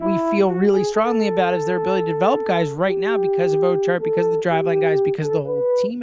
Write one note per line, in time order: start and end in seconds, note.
0.00 0.46 E4
0.47 0.70 F#4
0.71 0.93 G#4
0.93 2.82 A4
2.85 3.99 G4
3.99 4.46 A4
4.48 5.19 G4
5.20 5.44 A4
5.45 5.91 B4